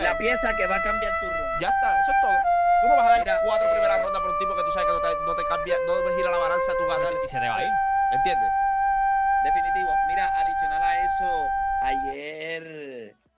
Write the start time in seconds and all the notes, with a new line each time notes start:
0.01 E5
1.64 G5
2.43 F5
3.25 E5
4.04 D5
5.67 C5
7.28 G5